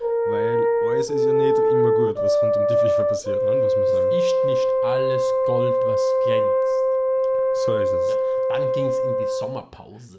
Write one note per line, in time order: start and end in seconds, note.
0.00 1.07 A#4
1.07 2.14 A4
2.15 3.22 D5
3.24 9.65 C5